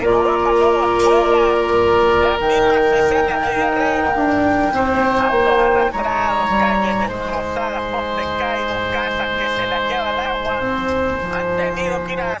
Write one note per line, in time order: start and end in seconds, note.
0.00 2.35 A#3
0.00 2.36 F4
0.00 4.73 A#4
0.00 2.39 D5
2.36 3.55 D#3
2.36 12.34 D#4
2.36 5.91 G5
3.55 4.14 D#4
4.14 4.72 D4
4.72 5.30 C4
4.72 5.91 C5
5.30 5.89 A#3
5.91 6.49 G#3
5.91 7.07 C#5
5.91 7.08 A#5
6.49 7.07 G3
7.07 10.59 G#3
7.07 12.34 C5
7.07 12.34 G#5
10.59 11.18 C4
11.21 12.34 F3